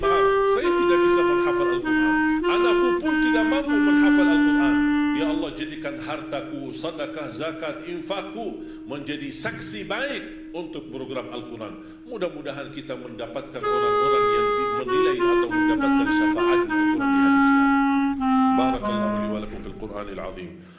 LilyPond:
\new Staff \with { instrumentName = "clarinet" } { \time 4/4 \tempo 4 = 99 g'4 f'2 dis'4 | f'4 dis'4 d'2~ | d'4 dis'2.~ | dis'1~ |
dis'1~ | dis'2~ dis'8 gis'4.~ | gis'8 fis'8 f'8 dis'8 cis'8 dis'8 f'8 dis'8 | cis'2 c'4 gis4 | }